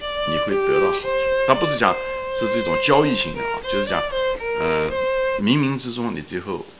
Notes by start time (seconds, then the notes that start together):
0.00 D5
0.50 G4
1.02 C5
1.53 D5
1.81 C5
3.34 A#4
3.63 C5
3.86 D5
4.11 C5
4.39 A#4
4.89 C5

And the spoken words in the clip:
你会得到好处。它不是讲是这种交易型的啊，就是讲嗯，冥冥之中你最后。